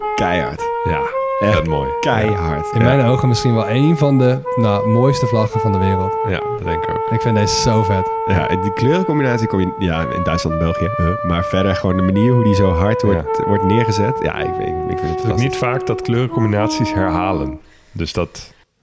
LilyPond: \new Staff \with { instrumentName = "saxophone" } { \time 4/4 \tempo 4 = 109 gis'4 ais'4 c''4 ais'4 | gis'1 | b'2 a'4. gis'8 | a'1~ |
a'2 cis''4 d''4~ | d''4. cis''8 b'2 | a'2 fis'2~ | fis'4. e'8 dis'2 | }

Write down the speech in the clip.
Keihard. Ja, Echt mooi. Keihard. In mijn ogen misschien wel een van de nou, mooiste vlaggen van de wereld. Ja, dat denk ik ook. Ik vind deze zo vet. Ja, die kleurencombinatie kom je ja, in Duitsland en België. Uh, maar verder gewoon de manier hoe die zo hard wordt, wordt neergezet. Ja, ik, ik, ik vind het, het is niet vaak dat kleurencombinaties herhalen. Dus dat...